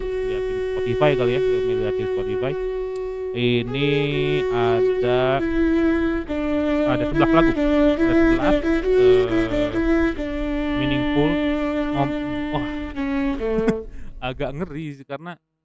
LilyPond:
\new Staff \with { instrumentName = "viola" } { \time 4/4 \tempo 4 = 139 fis'1~ | fis'1~ | fis'8 gis'4 fis'2~ fis'8~ | fis'8 e'2 d'4.~ |
d'8 e'4 d'4 e'4 d'8 | e'8 fis'4 e'8 d'8 e'4 d'8~ | d'1~ | d'2 cis'4 a4 | }